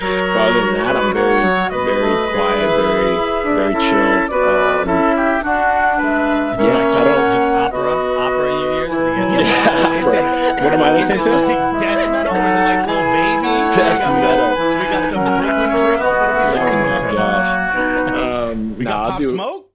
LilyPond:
<<
  \new Staff \with { instrumentName = "flute" } { \time 4/4 \tempo 4 = 105 cis''2 fis''4 dis''4~ | dis''8 e''2. d''8~ | d''8 e''4 fis''4 e''4.~ | e''8 fis''4 dis''2 gis''8~ |
gis''4. fis''2 gis''8 | fis''8 e''4 fis''4 gis''4 fis''8~ | fis''4. gis''4 fis''8 e''4 | dis''8 e''8 cis''2 b'4 | }
  \new Staff \with { instrumentName = "oboe" } { \time 4/4 ais'4. b'8 cis''4 b'4~ | b'2~ b'8 a'4 b'8~ | b'8 a'8 g'8 fis'4 b'4 cis''8~ | cis''4. b'2~ b'8~ |
b'1~ | b'4. a'4 gis'4 cis''8~ | cis''8 b'2 ais'8 b'8 cis''8 | fis'4 gis'4 fis'2 | }
  \new Staff \with { instrumentName = "clarinet" } { \time 4/4 fis'1 | gis'2~ gis'8 e'4 fis'8~ | fis'8 e'4 d'2 cis'8~ | cis'4. fis'2 e'8~ |
e'2~ e'8 dis'4 e'8~ | e'4. dis'4 e'4.~ | e'8 dis'4 e'8 dis'8 cis'4. | b4. ais16 gis16 ais4 dis'4 | }
  \new Staff \with { instrumentName = "bassoon" } { \time 4/4 fis4. gis8 ais8 fis8 b8 a8 | gis8 e4 e'8 d'8 cis'4 b8~ | b8 cis'4 d'4 gis4 ais8~ | ais4. b2 e8 |
fis8 gis8 e8 b4 b,4 e8~ | e8 gis4 fis4 e4 a8~ | a8 b4 e4 fis8 gis8 ais8 | b4 e4 fis4 b,4 | }
>>